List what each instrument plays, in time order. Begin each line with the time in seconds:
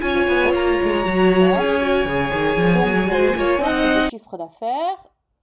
0.00 cello C#4, viola F4, violin C#5 G#5
0.27 cello B3
0.53 cello A#3, violin A#5
0.82 cello G#3
1.05 cello F#3, viola F#4
1.54 cello C#4, viola G#4, violin G#5
1.81 viola F#4
2.05 cello C#3, viola G#4
2.32 cello D#3
2.56 cello F3
2.84 cello F#3
3.06 cello G#3, viola F#4, violin C5
3.35 cello A#3, viola F4, violin C#5
3.59 cello C4, viola D#4, violin D#5 F#5